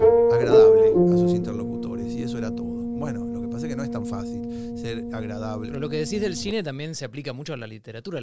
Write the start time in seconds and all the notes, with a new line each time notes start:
0.00 A#3
0.50 A3
0.93 F3
1.40 A#3